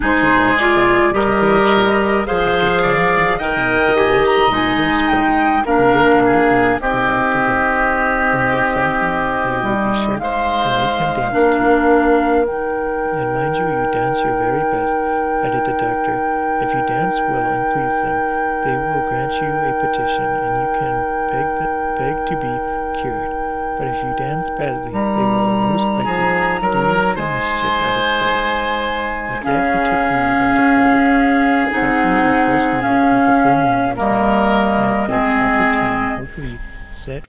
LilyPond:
<<
  \new Staff \with { instrumentName = "flute" } { \time 4/4 \tempo 4 = 53 c''8 d''8 dis''4 f''4 g''8 gis''16 ais''16 | gis''8 g''8 f''4 dis''2~ | dis''4 f''2 g''4~ | g''1~ |
g''1~ | g''2 ais''2 | gis''2 f''2 | fis''4 f''4 dis''2 | }
  \new Staff \with { instrumentName = "oboe" } { \time 4/4 gis'4 ais'4 c''8 d''8 dis''4~ | dis''4 ais'8 gis'8 g'2~ | g'4 c''4 ais'2~ | ais'1~ |
ais'1~ | ais'2. gis'8 ais'8 | c''2 gis'2~ | gis'2 ais'4 gis'4 | }
  \new Staff \with { instrumentName = "clarinet" } { \time 4/4 dis'8 f'8 g'4 gis'4 ais'8 g'8 | dis'4 d'4 dis'2~ | dis'2 d'4 dis'4~ | dis'1~ |
dis'1~ | dis'1~ | dis'2 cis'2 | dis'4 cis'4 ais4 c'4 | }
  \new Staff \with { instrumentName = "bassoon" } { \time 4/4 gis4 g4 f4 dis4 | gis4 ais4 c'2~ | c'8 g8 gis4 ais4 dis4~ | dis1~ |
dis1~ | dis2 g4 f8 fis8 | gis2 cis4 cis'4 | c'4 cis'4 g4 gis4 | }
>>